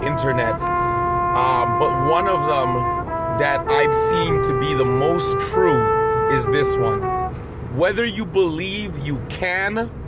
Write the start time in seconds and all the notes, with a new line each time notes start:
0.00 E4
0.60 F4
3.07 E4
3.66 A4
4.26 G4
5.52 A4
6.43 G4
7.01 F#4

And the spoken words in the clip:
internet, um, but one of them that I've seen to be the most true is this one. Whether you believe you can